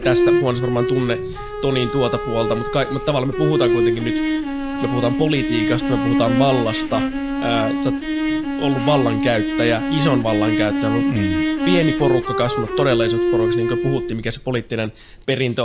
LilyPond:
\new Staff \with { instrumentName = "viola" } { \time 4/4 \tempo 4 = 135 f'4 fis'2 gis'4~ | gis'2.~ gis'8 fis'8 | f'4 dis'4 cis'2 | dis'4 cis'4 c'8 cis'8 dis'8 c'8 |
cis'2 dis'4 cis'4~ | cis'4 dis'4 cis'4 dis'4 | cis'4 dis'4 cis'8 dis'8 f'8 g'8 | gis'8 fis'8 f'2. | }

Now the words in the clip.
tässä huoneessa varmaan tunne Tonin tuota puolta, mutta, ka- mutta tavallaan me puhutaan kuitenkin nyt, me puhutaan politiikasta, me puhutaan vallasta. Äh, sä oot ollut vallankäyttäjä, ison vallankäyttäjä, mm pieni porukka kasvanut todella isoksi porukaksi, niin kuin puhuttiin, mikä se poliittinen perintö